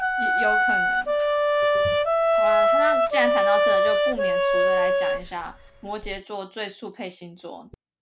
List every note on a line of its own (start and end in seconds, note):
0.00 1.03 F#5
1.05 2.05 D5
2.05 3.08 E5
3.10 4.14 D5
4.17 5.20 C#5